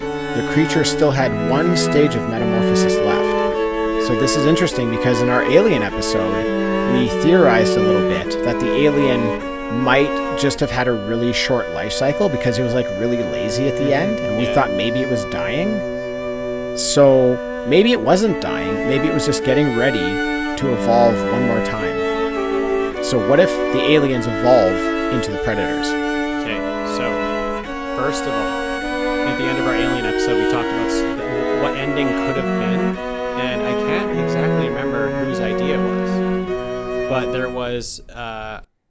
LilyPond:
<<
  \new Staff \with { instrumentName = "violin" } { \time 4/4 \tempo 4 = 51 fis''4 e''4 d''4 cis''4 | b'4 cis''4 d''4 b'4 | cis''4 d''2.~ | d''2.~ d''8 e''8~ |
e''8 fis''4 e''2 d''8~ | d''8 e''4 fis''4 e''4 fis''8~ | fis''2~ fis''8 e''4. | dis''4 cis''2 dis''4 | }
  \new Staff \with { instrumentName = "violin" } { \time 4/4 a'4 gis'4 a'2 | fis'8 gis'8 a'2 b'4 | fis'1~ | fis'2.~ fis'8 a'8~ |
a'4. b'4 a'8 g'8 fis'8~ | fis'8 a'2 b'4 cis''8~ | cis''8 b'4 ais'4 gis'8 fis'4~ | fis'8 gis'4. fis'2 | }
  \new Staff \with { instrumentName = "viola" } { \time 4/4 cis'4 b4 fis'4 e'4 | d'4 e'4 fis'4 e'8 d'8 | cis'4 b2.~ | b2.~ b8 cis'8~ |
cis'8 d'2 cis'4 d'8~ | d'8 e'4 d'2 cis'8~ | cis'8 d'8 e'8 fis'8 e'8 dis'8 cis'8 ais8 | b2 ais4 fis4 | }
  \new Staff \with { instrumentName = "cello" } { \time 4/4 d4 e4 fis8 gis8 a4 | b4 a8 g8 fis4 gis4 | ais4 b2 b,4~ | b,2~ b,8 b4 a8~ |
a8 d'4 g4 a4 b8~ | b8 cis'4 d'4 gis4 ais8~ | ais8 b8 cis'8 dis'8 cis'8 b8 ais8 fis8 | b8 gis8 e8 cis8 fis4 b,4 | }
>>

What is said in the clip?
the creature still had one stage of metamorphosis left. So this is interesting because in our Alien episode, we theorized a little bit that the alien might just have had a really short life cycle because it was like really lazy at the Mhm, end and we yeah. thought maybe it was dying. So maybe it wasn't dying, maybe it was just getting ready to evolve one more time. So what if the aliens evolve into the predators? Okay, so first of all, at the end of our alien episode, we talked about the, what ending could have been, and I can't exactly remember whose idea it was, but there was uh,